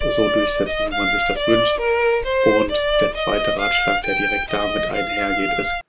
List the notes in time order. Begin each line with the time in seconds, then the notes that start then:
0.00 D5
0.66 D#5
0.91 F5
1.35 D5
1.78 A#4
2.23 C5
2.69 D5
3.14 D#5
3.58 F5
4.03 G5
4.48 D#5
4.93 F5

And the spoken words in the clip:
so durchsetzen, wie man sich das wünscht. Und der zweite Ratschlag, der direkt damit einhergeht, ist